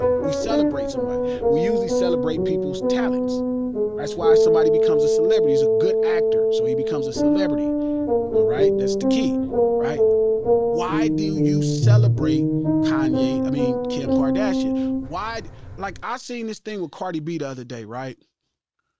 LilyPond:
\new Staff \with { instrumentName = "tuba" } { \time 4/4 \tempo 4 = 128 b8 cis'8 d'8 cis'8 b4 ais4 | b4 fis4 b2 | gis4 a2.~ | a2.~ a16 d'8.~ |
d'4~ d'16 ais8 a8 g4 c'8.~ | c'16 ais4 a4 ais4 dis8.~ | dis16 d4 ais,8. dis4 dis'4 | c'4 b4 c'2 | }